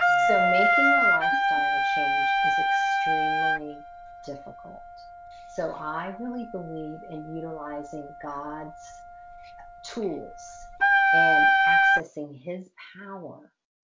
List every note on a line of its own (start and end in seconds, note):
0.00 1.20 F5
1.21 3.59 G5
3.59 10.79 F5
10.80 12.00 G5